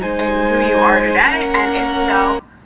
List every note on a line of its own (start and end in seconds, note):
0.00 1.22 G#3
0.00 1.20 D#4
0.00 1.21 C5
0.00 1.21 G#5
1.21 2.39 A#3
1.21 2.39 C#4
1.21 2.39 A#4
1.21 2.39 F#5